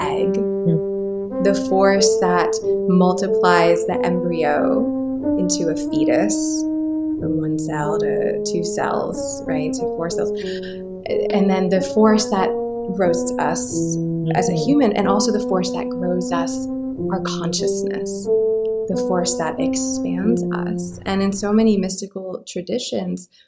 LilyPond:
\new Staff \with { instrumentName = "tuba" } { \time 4/4 \tempo 4 = 92 g2 c'4 a4 | g4 a4 b4 c'4 | d'4 dis'2 dis4 | gis2 cis'8 c'8 ais8 gis8 |
fis4 gis4 cis'8 b8 ais4 | b4 e4 ais4 b4~ | b4 c'4 f4 g4 | a4 b4 c'4 f4 | }